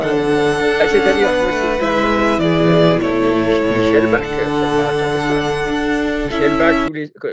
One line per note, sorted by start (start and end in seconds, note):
0.00 0.60 D3
0.00 1.79 D4
0.00 1.21 A4
0.00 1.80 F#5
0.60 0.90 D4
0.90 1.19 C#4
1.19 1.49 B3
1.19 2.41 B4
1.49 1.79 A3
1.79 2.38 G#3
1.79 4.19 E4
1.79 2.39 E5
2.38 2.98 E3
2.38 3.01 G#4
2.38 2.99 D5
3.01 3.62 A3
3.01 6.88 A4
3.01 4.21 C#5
3.62 4.18 A2
4.18 5.68 D3
4.18 6.31 D4
4.18 6.30 F#5
5.69 6.29 D4
6.30 6.88 C#4
6.30 6.88 E4
6.30 6.88 E5